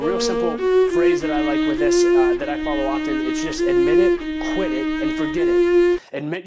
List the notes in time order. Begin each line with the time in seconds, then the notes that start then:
0.00 A#3
0.58 F#4
0.90 F4
1.21 D#4
1.77 F4
2.42 D#4
3.57 F4
4.19 D#4
5.36 F4